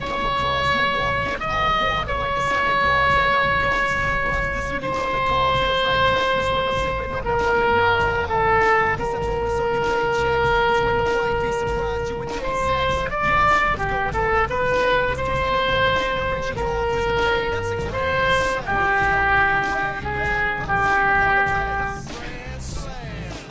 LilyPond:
\new Staff \with { instrumentName = "oboe" } { \time 4/4 \tempo 4 = 87 cis''2 dis''4 cis''4~ | cis''2. c''4~ | c''2~ c''8 ais'4. | a'4 ais'2.~ |
ais'2 c''4 d''4 | g'8 a'8 b'4 c''2 | ais'2 c''4 g'4~ | g'4 gis'4 g'2 | }